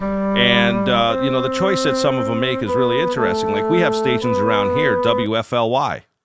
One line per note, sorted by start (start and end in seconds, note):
0.00 1.04 G3
1.06 2.64 C4
2.66 3.15 B3
3.15 4.21 A3
4.21 5.26 B3